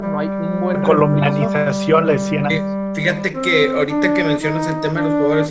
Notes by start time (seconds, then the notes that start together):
0.00 G3
3.33 C4
3.87 D4
4.40 D#4
4.94 D4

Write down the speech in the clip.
no hay un buen... Colombianización, le decían. Fíjate que ahorita que mencionas el tema de los jugadores,